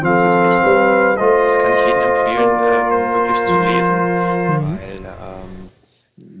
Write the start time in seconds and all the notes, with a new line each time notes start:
0.00 F3 C4 A4 F5
0.62 G3 B4
1.16 A3 F4 C5 D#5
2.34 A#3 A#4 D5
2.90 C5
3.47 F3